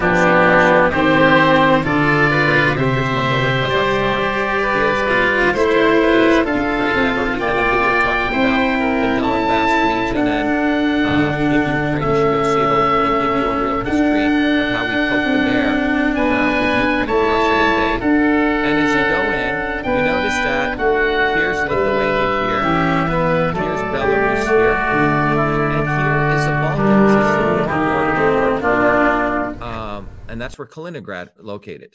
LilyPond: <<
  \new Staff \with { instrumentName = "oboe" } { \time 4/4 \tempo 4 = 65 g'4 c''4 d''4 e''4 | d''2 c''4 f''4 | g''2 a''4 fis''4~ | fis''4 e''2 fis''4~ |
fis''4. gis''4 a''4 fis''8~ | fis''4. g''4 fis''4 e''8~ | e''4. d''2~ d''8~ | d''4 ais'4 g'4 f'4 | }
  \new Staff \with { instrumentName = "oboe" } { \time 4/4 d'4 g'4 a'8 b'8 c''4~ | c''4 b'4 c''8 b'8 a'4 | d''4 c''8 ais'8 a'2~ | a'1~ |
a'4. b'4 cis''4 a'8~ | a'4. b'4 fis'4 b'8~ | b'8 g'8 b'8 a'8 g'8 fis'4 e'8 | fis'4 d'4 dis'4 d'4 | }
  \new Staff \with { instrumentName = "cello" } { \time 4/4 b4 c'4 f'4 g'4~ | g'4. f'8 e'4 f'4~ | f'4 e'2 d'4~ | d'4 cis'2 d'4~ |
d'2~ d'8 e'4 d'8~ | d'1~ | d'8 cis'8 b8 a2~ a8~ | a4 g8 a8 ais8 c'8 d'4 | }
  \new Staff \with { instrumentName = "tuba" } { \time 4/4 f4 dis4 d4 c4 | g2 a4 d'8 c'8 | ais4 c'4 cis'4 d'4 | d4 a2 d'4~ |
d'8 c'4 b4 a4 d'8~ | d'8 cis'4 b4 a4 g8~ | g8 e4 fis8 g8 a8 d4~ | d4 g8. f16 dis8 a8 ais4 | }
>>